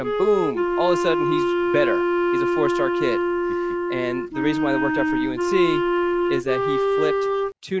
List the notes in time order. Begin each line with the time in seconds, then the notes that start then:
0.00 G#4
0.54 F4
4.31 D#4
5.34 F4
6.44 G4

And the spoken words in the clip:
and boom, all of a sudden he's better. He's a four star kid. and the reason why that worked out for UNC is that he flipped to